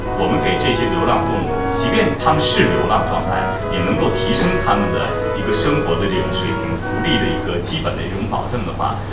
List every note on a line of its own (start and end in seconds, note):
0.00 0.74 D#4
0.00 0.72 F#4
0.00 1.43 B4
0.00 0.73 F#5
0.73 1.44 E4
0.73 1.45 E4
0.73 1.42 G#5
1.42 2.17 A#3
1.42 2.17 C#4
1.42 2.17 C#5
1.42 1.77 F#5
1.79 2.15 E5
2.16 2.51 B3
2.16 2.86 F#4
2.16 3.24 B4
2.16 2.87 D#5
2.51 2.87 A3
2.86 3.24 G#3
2.86 3.58 B3
2.86 4.65 E5
3.24 3.59 F#3
3.24 3.59 A#4
3.58 3.94 G#3
3.58 3.93 G#4
3.58 3.96 B4
3.94 4.65 A#3
3.94 5.01 F#4
3.94 5.01 C#5
4.65 5.37 B3
4.65 5.37 D#5
5.01 5.20 G#4
5.01 6.08 B4
5.20 5.38 A4
5.38 6.09 E3
5.38 6.07 G#4
5.38 6.80 C#5
6.07 6.78 F#3
6.07 6.42 F#4
6.07 6.80 A#4
6.42 6.78 E4
6.78 7.49 B2
6.78 7.53 D#4
6.78 7.51 F#4
6.78 7.52 B4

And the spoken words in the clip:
我们给这些流浪动物，即便他们是流浪状态，也能够提升他们的一个生活的这种水平、福利的一个基本的这种保证的话，